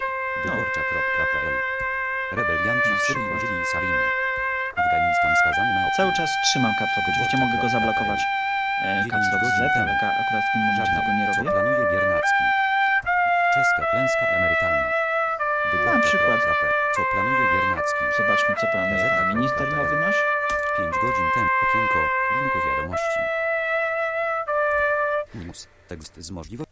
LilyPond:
\new Staff \with { instrumentName = "trumpet" } { \time 4/4 \tempo 4 = 76 c''2. d''4 | c''2 f''4 g''4~ | g''2.~ g''8 fis''8~ | fis''8 g''2 d''4 g''8~ |
g''8 f''4 e''2 d''8~ | d''4. c''4 d''4 e''8~ | e''8 d''2 c''4.~ | c''4 e''2 d''4 | }